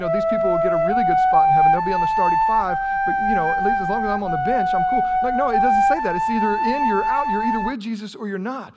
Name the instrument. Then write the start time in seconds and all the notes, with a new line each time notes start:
flute
0.00 E5
0.88 F#5
1.32 G5
1.75 A5
2.67 G5
4.22 F#5
5.51 G5
5.95 A5